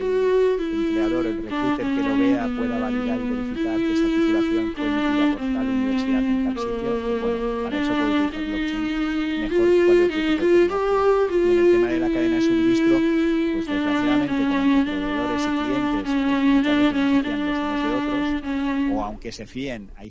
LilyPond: \new Staff \with { instrumentName = "viola" } { \time 4/4 \tempo 4 = 101 fis'4 e'4. d'8 cis'4 | b2 e'2 | d'4 c'2 ais4~ | ais4 d'4 dis'2 |
f'4 dis'8 f'8 g'4 f'4 | e'2. d'4 | cis'4 d'2 cis'4 | d'8 cis'8 d'2 cis'4 | }